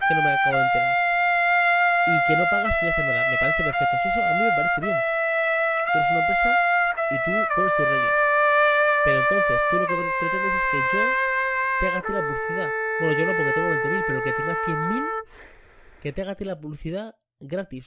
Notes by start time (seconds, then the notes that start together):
0.00 G5
0.52 F5
2.64 E5
3.72 F5
4.81 E5
5.86 F5
6.96 E5
7.49 D5
9.87 C5
12.04 A4